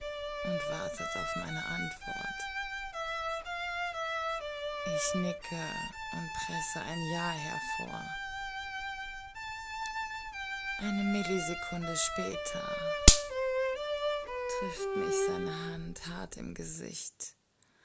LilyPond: \new Staff \with { instrumentName = "violin" } { \time 4/4 \tempo 4 = 122 d''2 e''4 fis''4 | g''2 e''4 f''4 | e''4 d''2 ais''4 | a''2 ais''4 a''4 |
g''2. a''4~ | a''4 g''4 f''2 | e''4 d''2 c''4 | d''4 b'4 g'2 | }